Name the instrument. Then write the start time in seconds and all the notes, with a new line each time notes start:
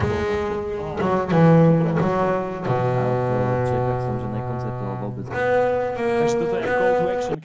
double bass
0.00 G#3
1.01 F#3
1.31 E3
2.00 F#3
2.66 B2
5.33 B3
5.96 A#3
6.65 B3